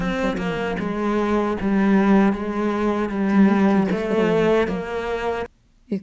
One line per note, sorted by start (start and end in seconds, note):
0.00 0.36 C4
0.37 0.76 A#3
0.79 1.57 G#3
1.60 2.32 G3
2.32 3.09 G#3
3.09 3.87 G3
3.91 4.67 A3
4.67 5.45 A#3